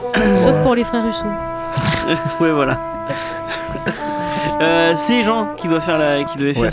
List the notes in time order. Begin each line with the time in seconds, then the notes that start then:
0.00 B3
0.76 E4
3.97 D4
5.59 E4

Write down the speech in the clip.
Sauf Voilà. pour les frères Russo. ouais, voilà. Euh, c'est Jean qui doit faire la, qui devait faire Ouais.